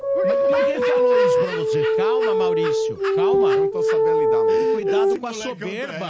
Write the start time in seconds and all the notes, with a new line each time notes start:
0.00 C#5
0.74 B4
1.49 A4
2.97 G4
3.71 A4
4.81 G4